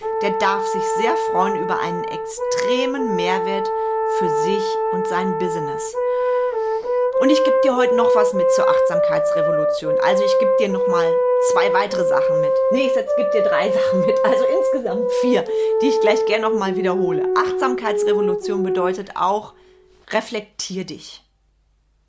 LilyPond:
\new Staff \with { instrumentName = "horn" } { \time 4/4 \tempo 4 = 101 a'1 | b'4 a'2.~ | a'2 b'4 a'8 b'8 | c''4 b'4 c''4 d''4~ |
d''8 c''4. b'2 | c''2 d''4 c''4~ | c''4 b'4 a'2 | fis'2 gis'4 fis'4 | }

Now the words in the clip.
der darf sich sehr freuen über einen extremen Mehrwert für sich und sein Business. Und ich gebe dir heute noch was mit zur Achtsamkeitsrevolution. Also ich gebe dir noch mal zwei weitere Sachen mit. Nee, ich jetzt gebe dir drei Sachen mit. Also insgesamt vier, die ich gleich gerne noch mal wiederhole. Achtsamkeitsrevolution bedeutet auch, reflektier dich.